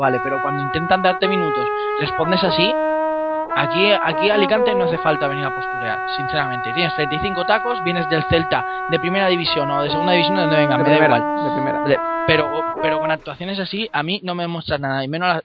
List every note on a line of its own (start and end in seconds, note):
0.02 1.23 F#4
1.23 2.05 G#4
2.05 2.23 F#4
2.23 2.44 E4
2.48 3.48 D#4
3.48 4.10 E4
4.10 4.31 D#4
4.32 4.52 C#4
4.53 4.94 B3
4.94 9.46 F#4
9.46 9.87 E4
9.87 11.93 D4
11.94 12.76 E4
12.77 13.18 D#4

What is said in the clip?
vale, pero cuando intentan darte minutos, respondes así, Aquí, aquí a Alicante no hace falta venir a posturear, sinceramente. Tienes 35 tacos, vienes del Celta de primera división o de segunda división de donde venga, de me da igual. de primera. Pero, pero con actuaciones así, a mí no me muestras nada, y menos, a la-